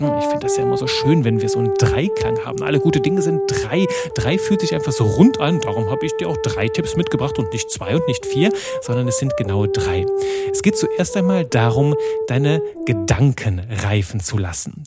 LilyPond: \new Staff \with { instrumentName = "horn" } { \time 4/4 \tempo 4 = 146 d'4 g'4 a'4 g'4~ | g'4 a'4 g'2~ | g'4 b'4 a'2~ | a'1~ |
a'2. b'4 | g'4 c''8 b'8 c''8 d''8 g'4~ | g'2 a'4 b'4 | a'2 gis'4 e'4 | }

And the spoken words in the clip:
Ne? Ich finde das ja immer so schön, wenn wir so einen Dreiklang haben. Alle gute Dinge sind drei. Drei fühlt sich einfach so rund an. Darum habe ich dir auch drei Tipps mitgebracht und nicht zwei und nicht vier, sondern es sind genau drei. Es geht zuerst einmal darum, deine Gedanken reifen zu lassen.